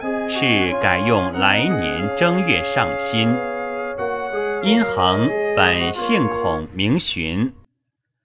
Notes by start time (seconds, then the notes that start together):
0.00 C4 G#4 D#5 G#5
0.34 F#4
0.67 C#4 F4 C#5
1.32 C4 D#4 D#5 F#5
1.69 G#4
1.98 C#4 C#5 F5
3.30 B3
3.97 A#3 F#4 F#5
4.31 G#3 G#4
4.61 F#3 A#4 F5
4.97 D#5
5.27 G#3 G#4
5.64 C5
5.79 F#4
5.95 A#3 F4 A#4 C#5